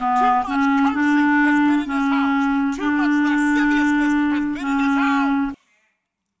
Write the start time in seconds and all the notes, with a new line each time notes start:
0.00 B3
0.47 C#4
0.93 D4
1.85 C#4
2.78 D4
4.59 C#4